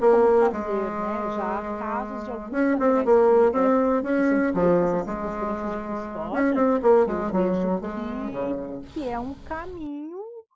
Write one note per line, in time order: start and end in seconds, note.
0.00 0.50 A#3
0.52 2.51 G#3
2.51 2.76 C#4
2.79 3.04 C4
3.04 3.52 A#3
3.52 4.02 C4
4.03 4.53 C#4
4.54 5.04 F3
5.06 6.31 G#3
6.31 6.54 C#4
6.54 6.79 C4
6.82 7.06 A#3
7.06 7.31 G#3
7.31 7.81 F#3
7.81 8.31 G#3
8.31 8.81 C#3